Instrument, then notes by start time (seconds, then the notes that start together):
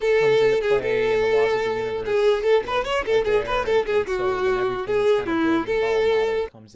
violin
0.01 A4
0.61 G#4
0.82 A4
2.05 G#4
2.43 A4
2.66 B4
2.84 C#5
3.05 A4
3.25 G#4
3.46 B4
3.65 A4
3.86 G#4
4.07 F#4
4.86 G#4
5.26 E4
5.66 A4